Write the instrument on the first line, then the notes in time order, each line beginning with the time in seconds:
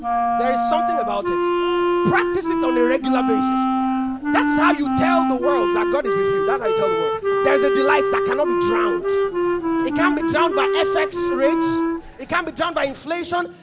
clarinet
0.00 A#3
1.22 F4
2.40 E4
2.99 C4
4.20 D4
4.80 C4
5.39 F4
6.02 G4
6.60 A4
7.22 G4
8.41 F4
9.01 G4
9.31 F4
9.59 E4
9.88 D4
10.18 E4
10.34 F4
10.49 G4
11.12 F4
11.39 E4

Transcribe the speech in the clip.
There is something about it. Practice it on a regular basis. That is how you tell the world that God is with you. That's how you tell the world. There is a delight that cannot be drowned. It can't be drowned by FX rates. It can't be drowned by inflation.